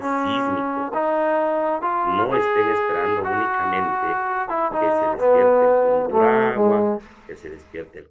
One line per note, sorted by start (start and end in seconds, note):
0.00 0.92 C#4
0.93 1.81 D#4
1.81 2.27 F4
2.31 3.22 G#4
3.24 4.48 F#4
4.48 4.71 E4
4.72 5.17 D#4
5.18 6.09 B3
6.10 6.54 A3
6.54 6.99 G#3